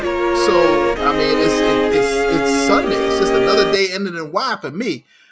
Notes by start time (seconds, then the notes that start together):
0.00 A#3 F4 A#4 C#5
0.95 C4 D#4 G#4 D#5
1.90 C#4 F5
2.82 A#3 G4 D#5